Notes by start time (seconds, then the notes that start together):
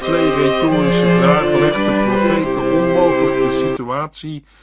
0.00 C4 G4 C5 D#5
0.68 F3 G#4 D5
1.39 D3 F4
1.72 G3 D4 B4
2.07 G4 C5
2.21 F4
2.41 C3 E4 G4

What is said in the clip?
twee retorische vragen legt de profeet de onmogelijke situatie